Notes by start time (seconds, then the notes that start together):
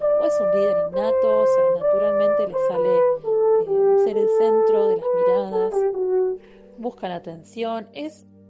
0.00 D5
0.92 C5
1.80 D5
2.52 C5
2.73 B4
3.23 A4
3.66 G4
4.11 A4
5.01 B4
5.51 A4
5.71 G4
5.93 F#4